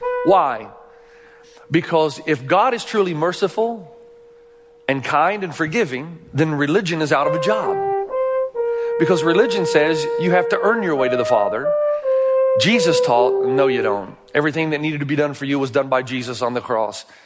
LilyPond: \new Staff \with { instrumentName = "horn" } { \time 4/4 \tempo 4 = 137 b'4 ais'2.~ | ais'1~ | ais'1~ | ais'1~ |
ais'8 c''4 g'4 c''4 ais'8~ | ais'1~ | ais'4 dis''4. d''4 c''8~ | c''4 b'4 g'2 | }